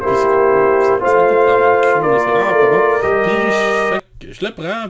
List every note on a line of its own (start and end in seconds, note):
0.00 1.01 A#3
0.00 1.00 E4
0.00 1.00 G4
0.00 1.00 C5
1.00 2.03 A3
1.00 3.00 F4
1.00 2.00 C5
1.00 2.02 F5
2.02 2.51 A#3
2.02 4.00 A#4
2.02 3.01 D5
2.51 3.01 A3
3.01 4.00 G3
3.01 4.00 G4
3.01 4.00 D#5